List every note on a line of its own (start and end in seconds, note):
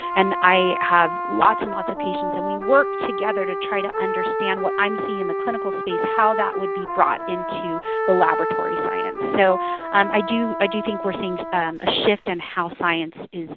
0.00 1.63 F4
1.65 1.95 E4
1.95 2.60 D4
2.60 3.91 G4
3.92 4.57 A4
4.57 5.88 G4
5.88 6.52 A4
6.52 6.85 G4
6.86 7.17 F4
7.17 7.83 E4
7.83 9.14 A4
9.14 9.47 G4
9.47 9.79 F4
9.79 11.75 E4